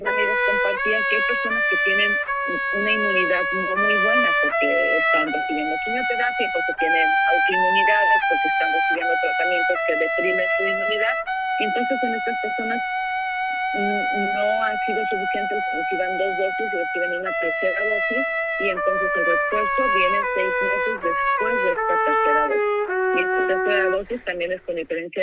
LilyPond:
\new Staff \with { instrumentName = "trumpet" } { \time 4/4 \tempo 4 = 80 b'4 cis''4 d''4 cis''4~ | cis''4 d''4 e''4 fis''4~ | fis''4 g''4 a''4 g''4 | fis''4 e''2 fis''4~ |
fis''1~ | fis''2. e''4~ | e''4 d''4 cis''4 b'4 | cis''8 b'8 a'4 gis'8 fis'4. | }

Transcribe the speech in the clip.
Ramírez compartía que hay personas que tienen una inmunidad no muy buena porque están recibiendo quimioterapia, porque tienen autoinmunidades, porque están recibiendo tratamientos que deprimen su inmunidad. Entonces en estas personas no ha sido suficiente el que reciban dos dosis y reciben una tercera dosis y entonces el refuerzo viene seis meses después de esta tercera dosis. Y esta tercera dosis también es con diferencia